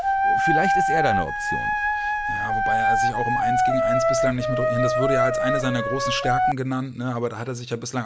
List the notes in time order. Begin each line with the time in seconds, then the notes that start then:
0.00 G5
1.24 G#5
2.48 G5
3.12 G#5
3.40 F#5
3.69 E5
4.38 D#5
5.00 E5
5.30 D#5
5.61 C#5
6.23 F#5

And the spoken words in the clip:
vielleicht ist er da eine Option. Ja, wobei er sich auch im 1 gegen 1 bislang nicht mit hin, das wurde ja als eine seiner großen Stärken genannt, ne, aber da hat er sich ja bislang